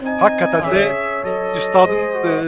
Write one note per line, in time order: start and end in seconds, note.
0.00 0.60 C4
0.00 0.63 D#4
0.00 0.65 D#5
0.00 0.63 G#5
0.63 1.23 C#4
0.63 1.23 G#4
0.63 1.83 C#5
0.63 1.23 E5
1.23 1.82 F#3
1.23 1.83 A4
1.23 2.43 D#5
1.83 2.43 G#3
1.83 2.14 G#4
1.83 2.43 C5
2.14 2.43 F#4